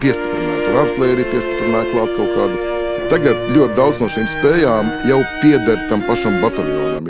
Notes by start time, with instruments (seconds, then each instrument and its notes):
0.00 cello A#3, viola D4, violin F4 A#4
0.96 cello A3, viola F4, violin C5
1.99 cello A#3, violin A#4 D5
3.03 cello A#2
4.00 cello D#3, viola D#4, violin G5
4.50 violin F#5
5.01 cello D#4
5.99 cello C#4, viola F4, violin F5
6.50 viola F#4, violin D#5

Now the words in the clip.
piestiprināja. Tur artērija piestiprināja klāt kaut kādu Tagad ļoti daudz no šīm spējām jau pieder tam pašam bataljonam.